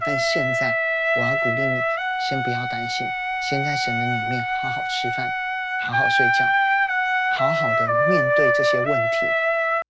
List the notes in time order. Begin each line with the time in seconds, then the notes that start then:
0.00 E5
1.97 F#5
5.92 G5
6.88 F#5
7.38 E5
7.87 D5
8.85 E5